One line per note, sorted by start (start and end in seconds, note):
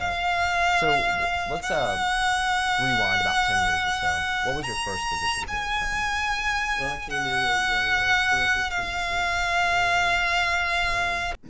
0.00 1.62 F5
1.62 4.63 F#5
4.63 5.44 A#5
5.47 7.09 G#5
7.09 8.70 F#5
8.70 11.34 F5